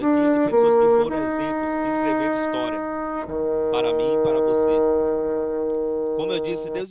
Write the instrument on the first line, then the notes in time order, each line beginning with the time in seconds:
bassoon
0.00 D4
0.51 A#3
1.09 D#4
3.27 D#3